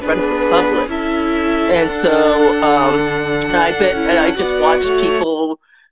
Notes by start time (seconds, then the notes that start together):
0.00 B3 D4 G#4 B4
0.86 C#4 E4 A4 E5
1.73 D4 F#5
2.62 D3
3.52 D4
3.92 C#4 E4
4.34 B3 F#4 D5
4.82 A3 C#5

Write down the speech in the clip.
front of the public. And so um, I bet I just watched people